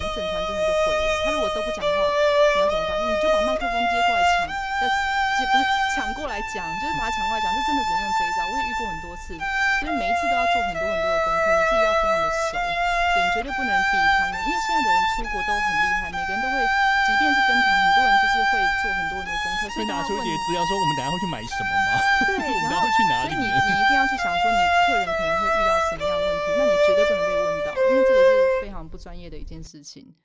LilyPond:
\new Staff \with { instrumentName = "violin" } { \time 4/4 \tempo 4 = 67 dis''2 d''4 dis''4 | f''4 g''2 a''4~ | a''2~ a''8 g''8 f''4 | e''2 f''4 g''4 |
a''4 gis''4 g''2~ | g''4. gis''8 ais''2 | g''4 a''4 g''4 f''4 | e''4 d''2 c''4 | }